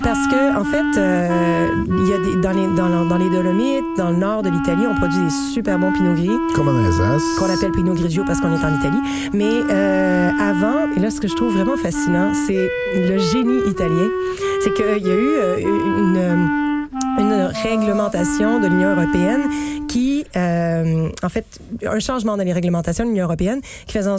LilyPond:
\new Staff \with { instrumentName = "clarinet" } { \time 4/4 \tempo 4 = 96 cis'4 d'4 e'4 fis'4 | e'2. cis'4~ | cis'4 d'4 e'2~ | e'4 cis'2 d'4~ |
d'2 e'4 d'4 | b'4 a'8 g'8 fis'4 g'4 | gis'4 e'4 d'4 c'4 | a4 d'2. | }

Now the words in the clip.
Parce que en fait, euh, il y a des dans les dans, dans les Dolomites, dans le nord de l'Italie, on produit des super bons Pinot Gris Comme en Alsace. qu'on appelle Pinot Grigio parce qu'on est en Italie. Mais euh, avant, et là, ce que je trouve vraiment fascinant, c'est le génie italien. C'est qu'il y a eu euh, une une réglementation de l'Union européenne qui, euh, en fait, un changement dans les réglementations de l'Union européenne qui faisait en